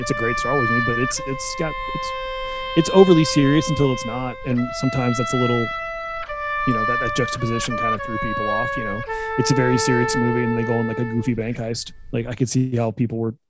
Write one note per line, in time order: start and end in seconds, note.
0.00 1.13 D5
1.15 4.55 C5
4.56 6.26 E5
6.27 7.38 D5
7.38 7.67 C#5
7.69 7.98 D5
7.98 9.07 C#5
9.07 11.33 A4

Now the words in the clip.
It's a great Star Wars movie, but it's it's got it's it's overly serious until it's not, and sometimes that's a little, you know, that that juxtaposition kind of threw people off. You know, it's a very serious movie, and they go on like a goofy bank heist. Like I could see how people were